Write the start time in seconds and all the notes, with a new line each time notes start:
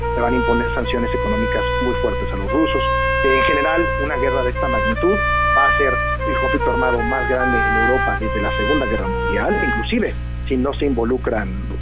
0.00 A#4
0.83 B4
2.47 C5
4.09 B4
4.54 C5
4.95 D5
6.18 C5
6.59 A#4
6.97 G#4
7.38 G4
8.20 C5
9.02 A#4
9.46 G#4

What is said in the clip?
le van a imponer sanciones económicas muy fuertes a los rusos. Eh, en general, una guerra de esta magnitud va a ser el conflicto armado más grande en Europa desde la Segunda Guerra Mundial, inclusive si no se involucran.